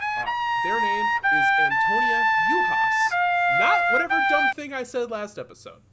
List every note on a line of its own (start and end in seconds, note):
0.00 0.24 G#5
0.25 1.21 A#5
1.22 1.70 G5
1.70 3.10 A5
3.10 4.06 F5
4.09 4.53 G5